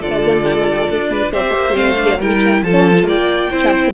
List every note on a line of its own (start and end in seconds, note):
0.00 0.88 D3
0.00 1.31 F4
0.00 1.09 A4
0.00 1.32 D5
0.89 1.33 D4
1.10 1.31 B4
1.31 1.54 C4
1.31 1.72 G4
1.31 2.18 C5
1.31 1.76 E5
1.54 1.75 A#3
1.72 2.19 A3
1.72 1.94 C4
1.72 2.19 F5
1.96 2.17 D4
2.19 2.62 G3
2.19 2.65 E4
2.19 2.62 A#4
2.19 2.63 G5
2.62 3.04 F3
2.62 3.51 F4
2.62 3.07 A4
2.62 3.06 A5
3.04 3.47 A#3
3.04 3.50 D5
3.04 3.91 G5
3.50 3.91 C4
3.50 3.91 E4
3.50 3.91 C5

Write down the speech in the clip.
problém mám a naozaj sa mi to opakuje veľmi často, čo my často